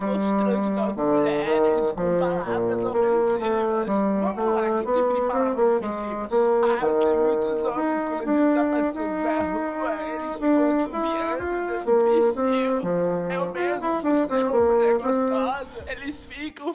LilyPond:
\new Staff \with { instrumentName = "bassoon" } { \time 4/4 \tempo 4 = 124 g2 d4 dis4 | f4 ais,4 ais4 a4 | g4 a4 b4 c'8 ais8 | gis4 ais4 dis2 |
dis'4 d'4. dis'4.~ | dis'4. d'4 e'4 f'8~ | f'8 ais4 c'4 f4. | f'8 e'8 d'8 c'8 ais4 c'4 | }